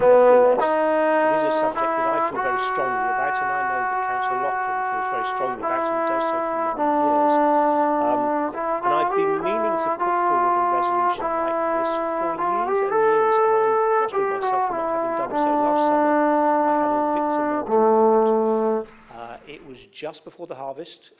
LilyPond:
\new Staff \with { instrumentName = "trombone" } { \time 4/4 \tempo 4 = 102 b4 dis'2 e'4 | fis'1~ | fis'4. e'2 d'8~ | d'2~ d'8 e'8 f'8 g'8 |
e'4 f'2 e'4~ | e'4 f'8 g'8 a'2 | g'8 fis'8 e'4 d'2~ | d'2 a2 | }